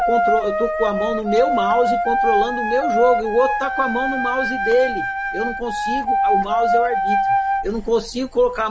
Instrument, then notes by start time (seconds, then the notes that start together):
flute
0.00 F5
0.40 D#5
1.24 F5
2.04 G5
2.44 G#5
2.81 F5
3.23 G#5
3.61 G5
5.63 G#5
6.05 G5
6.47 F5
6.87 G5